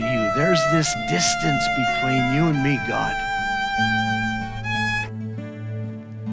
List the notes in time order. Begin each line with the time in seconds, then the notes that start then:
0.00 E5
0.83 F5
2.54 G5
4.63 G#5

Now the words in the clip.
you. There's this distance between you and me, God.